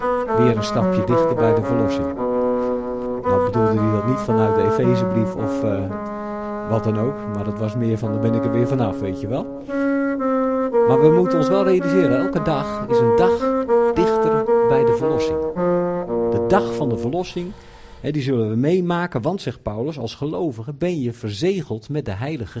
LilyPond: \new Staff \with { instrumentName = "bassoon" } { \time 4/4 \tempo 4 = 112 b8 a8 gis8 fis8 e8 dis8 cis4 | b,2 b8 a8 gis4 | a4 fis4 cis4 gis4~ | gis2. cis4~ |
cis2 cis'4 c'4 | ais4 c'4 cis'4 gis4 | ais4 c'8 ais8 a4 ais4 | dis4 f4 ais,2 | }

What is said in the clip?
weer een stapje dichter bij de verlossing. Nou bedoelde hij dat niet vanuit de Efezebrief of uh, wat dan ook, maar het was meer van, daar ben ik er weer vanaf, weet je wel. Maar we moeten ons wel realiseren, elke dag is een dag dichter bij de verlossing. De dag van de verlossing die zullen we meemaken, want zegt Paulus, als gelovige ben je verzegeld met de Heilige